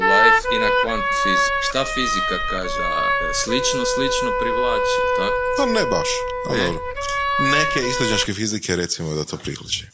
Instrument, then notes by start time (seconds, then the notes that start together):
oboe
0.00 A4
0.43 B4
0.87 C#5
1.74 D#5
2.62 C#5
3.47 B4
6.95 C#5
7.81 B4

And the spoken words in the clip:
Life i na kvant fiziku. Šta fizika kaže? E, Slično, slično privlači, tako? Pa ne baš, ali Ne. dobro. Neke istođanske fizike recimo da to prihvaće.